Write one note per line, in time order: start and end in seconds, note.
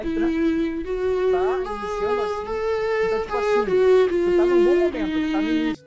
0.03 0.84 E4
0.84 1.65 F#4
1.65 2.46 G#4
2.46 3.28 A4
3.28 3.67 G#4
3.67 4.08 F#4
4.09 4.91 F4
4.93 5.75 D#4